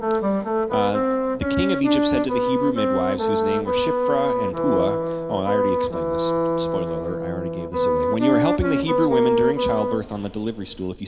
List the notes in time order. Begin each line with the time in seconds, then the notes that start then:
0.00 A3
0.21 G3
0.44 A3
0.69 B3
0.92 C4
1.39 C#4
1.82 D4
2.27 B3
2.74 C4
3.17 A3
3.64 B3
4.51 E3
5.44 B3
5.89 E3
7.71 B3
8.18 D4
8.60 C#4
8.86 B3
9.08 A#3
9.54 B3